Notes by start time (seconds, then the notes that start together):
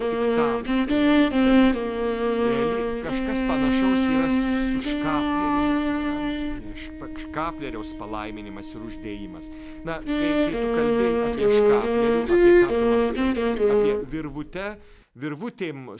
0.00 A#3
0.65 C4
0.88 D4
1.31 C4
1.74 A#3
3.08 C4
4.84 D4
6.59 D#4
10.07 D4
10.52 A#3
11.38 G#3
11.82 A#3
12.28 F4
12.69 A#3
13.16 C4
13.36 A#3
13.57 G#3